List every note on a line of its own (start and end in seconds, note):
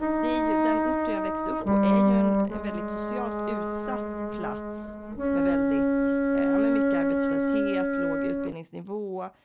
0.00 1.65 D#4
1.65 2.48 G3
2.48 5.16 G#3
5.16 8.49 C#4